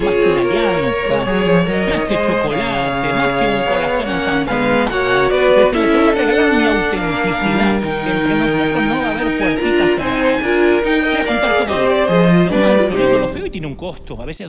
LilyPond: <<
  \new Staff \with { instrumentName = "violin" } { \time 4/4 \tempo 4 = 144 cis''1 | dis''2 f''2~ | f''4.~ f''16 fis''4 f''4 fis''16~ | fis''8. d''4 e''4 fis''4~ fis''16~ |
fis''8. f''2 g''4~ g''16~ | g''2~ g''8 gis''8 ais''4 | gis''2 g''4 f''4 | dis''8 d''8 dis''4 d''4 c''4 | }
  \new Staff \with { instrumentName = "violin" } { \time 4/4 gis'4 ais'4 cis''2~ | cis''4 c''4 cis''2~ | cis''2~ cis''8. b'4 cis''16~ | cis''8. b'4 a'2~ a'16~ |
a'8. ais'2.~ ais'16~ | ais'1 | c''4 ais'4. dis''8 d''4 | c''2 b'4 g'4 | }
  \new Staff \with { instrumentName = "viola" } { \time 4/4 f'2 ais'4 gis'4 | ais'4 gis'2.~ | gis'4.~ gis'16 cis'4 b4 fis'16~ | fis'4.~ fis'16 e'4 d'4~ d'16~ |
d'2~ d'8. dis'4~ dis'16~ | dis'2. f'4 | dis'4 f'4 dis'8 ais'4 gis'8 | g'4 gis'8 f'8 d'8 dis'16 f'16 dis'4 | }
  \new Staff \with { instrumentName = "cello" } { \time 4/4 cis'8 c'8 ais4. gis8 fis8 f8 | fis8 dis8 gis4 cis2~ | cis8. b4 ais4 gis4 ais16~ | ais8. b4 cis'4 d'4~ d'16~ |
d'8. ais4 g4 dis4~ dis16~ | dis2 dis'4 d'4 | c'4 d'4 dis'4 ais4 | c'4 f4 g4 c4 | }
>>